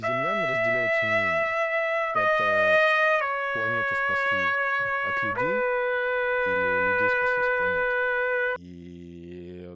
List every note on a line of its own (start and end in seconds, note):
0.02 2.15 E5
2.15 3.20 D#5
3.20 5.35 C#5
5.36 8.56 B4